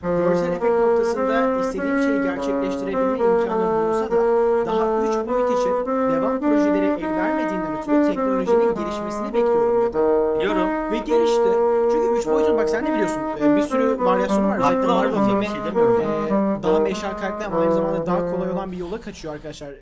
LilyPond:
\new Staff \with { instrumentName = "bassoon" } { \time 4/4 \tempo 4 = 103 f4 ais4 c'4 cis'4 | cis4 c'8 ais8 a4 ais4 | a4 b4 c'4 d'4 | dis'4. d'8 c'8 ais8 gis4 |
ais4 dis4 dis'4 ais4~ | ais4 dis4 dis'4 d'8 c'8 | b8 g8 c'4 g8 gis8 ais8 gis8 | g8 dis8 gis4 e4 f4 | }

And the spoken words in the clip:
görsel efekt noktasında istediğim şeyi gerçekleştirebilme imkanı bulunsa da daha 3 boyut için devam projeleri el vermediğinden ötürü teknolojinin gelişmesini bekliyorum dedi. Biliyorum. Ve gelişti. Çünkü 3 boyutun bak sen de biliyorsun e, bir sürü varyasyonu var. Özellikle Haklı Marvel Marvel filmi bir şey demiyorum ben. e, daha meşakkatli ama aynı zamanda daha kolay olan bir yola kaçıyor arkadaşlar.